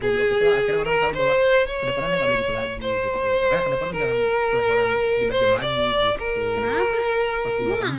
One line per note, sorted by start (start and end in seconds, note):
0.01 0.84 G#4
0.84 1.12 A#4
1.14 1.67 C5
1.67 2.79 C#5
2.81 3.92 C5
3.92 5.30 A#4
5.30 5.58 C5
5.61 6.17 D5
6.19 7.83 A#4